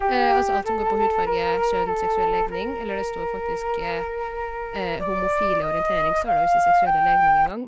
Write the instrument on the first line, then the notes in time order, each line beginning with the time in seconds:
flute
0.00 G4
0.64 A4
1.26 A#4
1.86 A4
2.50 A#4
4.99 D5
5.61 D#5
6.25 F5
6.85 G5